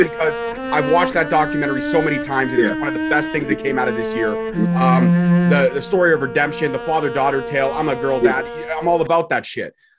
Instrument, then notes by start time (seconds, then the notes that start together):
cello
0.00 A#3
0.56 C4
1.14 D4
2.25 D#4
3.42 A3
4.53 F3
5.66 A#3